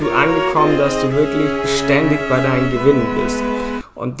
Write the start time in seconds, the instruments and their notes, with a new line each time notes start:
0.00 cello A#3, viola F4, violin A#4 C#5
0.28 viola F#4
0.54 cello C4, viola F4, violin G#4 D#5
0.82 viola D#4
1.10 cello C#4, viola C#4, violin E5
1.66 cello C#3
2.18 cello C#4
2.72 cello G#3, viola B3, violin B4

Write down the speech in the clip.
du angekommen, dass du wirklich beständig bei deinen Gewinnen bist. Und